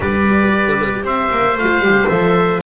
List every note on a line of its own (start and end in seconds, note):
0.00 1.02 G3
0.00 1.56 G4
0.00 1.05 B4
0.00 1.05 D5
1.03 1.29 C4
1.03 2.61 C5
1.03 1.58 E5
1.31 1.56 A#3
1.56 1.78 A3
1.56 1.82 F4
1.56 2.08 F5
1.78 2.04 G3
1.78 2.08 G4
2.08 2.61 F3
2.08 2.60 A4
2.08 2.60 E5